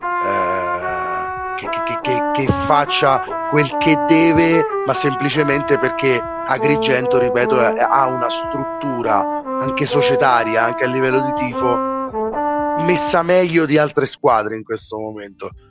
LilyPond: \new Staff \with { instrumentName = "trombone" } { \time 4/4 \tempo 4 = 146 f'2 fis'2 | e'4 d'4 cis'4 fis'4 | e'4 d'2 a'8 g'8 | fis'4 e'2. |
a4 b4 a4 e'4~ | e'2 d'4 c'4 | b4 e'2 d'4 | c'4. a8 d'2 | }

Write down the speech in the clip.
eh, che, che, che, che, faccia quel che deve, ma semplicemente perché Agrigento, ripeto, ha una struttura anche societaria, anche a livello di tifo, messa meglio di altre squadre in questo momento.